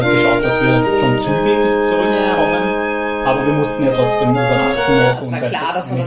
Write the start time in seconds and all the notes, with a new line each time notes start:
0.00 D4 F4 A#4 F5
0.41 D#4 G5
0.82 G3 A#5
1.23 G#3 C5 G#5
3.90 D#5
3.96 G#4
4.34 C#4 C#5 F5
4.53 C4
4.74 A#3 A#4 F#5